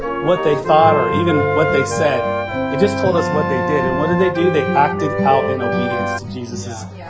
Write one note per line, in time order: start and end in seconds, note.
0.00 0.62 A#3
0.00 0.31 C#4
0.00 0.35 F4
0.00 0.62 C#5
0.34 0.65 D#4
0.34 0.63 G4
0.63 1.25 F3
0.63 2.46 F4
0.63 1.24 A4
0.63 1.26 C5
1.25 1.86 A3
1.25 1.87 C5
1.25 1.89 F5
1.86 2.48 A#3
1.86 2.50 D5
1.86 3.13 G5
2.46 3.08 E4
2.46 4.97 C5
2.52 3.12 C4
3.11 4.35 F3
3.11 4.35 F4
3.11 4.34 A5
4.34 4.66 E3
4.34 5.90 G4
4.34 4.96 G5
4.68 4.99 F3
4.97 5.27 G3
4.97 5.29 B4
4.97 5.59 D5
5.27 5.57 A3
5.27 5.58 C5
5.58 6.19 B3
5.58 6.19 D5
5.58 6.19 G5
5.90 6.19 F4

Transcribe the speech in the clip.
what they thought or even what they said. It just told us what they did. And what did they do? They acted out in obedience to Jesus'